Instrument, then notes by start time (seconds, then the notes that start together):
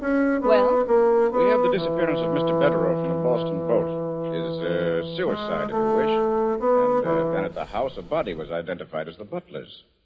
bassoon
0.00 C#4
0.41 B3
0.87 A#3
1.31 B3
1.74 E3
5.26 G#3
5.70 A3
6.59 B3
7.03 E3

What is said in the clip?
Well, We have the disappearance of Mr. Bederaux from the Boston boat. His uh, suicide, if you wish. And uh, then at the house, a body was identified as the butler's